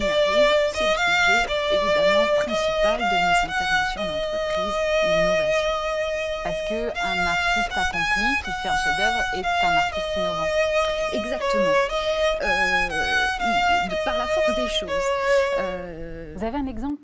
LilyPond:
\new Staff \with { instrumentName = "violin" } { \time 4/4 \tempo 4 = 121 d''4. dis''8 f''4 d''4~ | d''4 dis''4 f''4 fis''4 | dis''1~ | dis''2 f''4. fis''8 |
gis''4 fis''2 f''4 | dis''2. cis''4 | dis''4 gis''4 fis''4 f''4 | dis''2 cis''2 | }